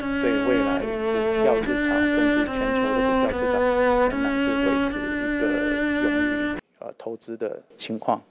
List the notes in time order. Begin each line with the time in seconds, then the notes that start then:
0.00 C#4
0.80 A3
1.66 D4
2.47 C4
3.31 B3
4.11 C#4
4.91 D4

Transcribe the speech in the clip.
对未来股票市场，甚至全球的股票市场，仍然是维持一个勇于呃投资的情况。